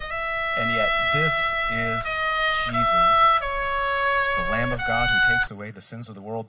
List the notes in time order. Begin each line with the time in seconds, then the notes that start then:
0.00 E5
2.04 D#5
2.72 E5
3.41 C#5
4.77 F#5